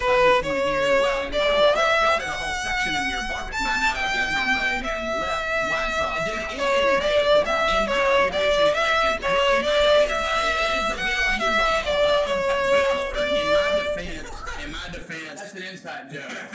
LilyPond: \new Staff \with { instrumentName = "violin" } { \time 4/4 \tempo 4 = 137 b'4 cis''2 d''4 | e''4 fis''2. | a''4 g''2 e''4~ | e''2. cis''4 |
d''4 e''4 cis''4 d''4 | e''4 cis''4 d''4 e''4~ | e''4 fis''4 e''4 d''4 | cis''2 d''2 | }